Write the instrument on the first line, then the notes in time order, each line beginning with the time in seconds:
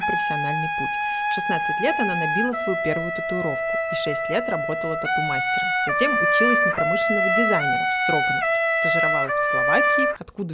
trumpet
0.00 G#5
2.52 E5
5.04 F#5
5.88 D5
6.76 E5
7.60 F#5
8.42 E5
9.28 D5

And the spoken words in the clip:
профессиональный путь. В 16 лет она набила свою первую татуировку и 6 лет работала тату-мастером. Затем училась на промышленного дизайнера в Строгановке, стажировалась в Словакии, откуда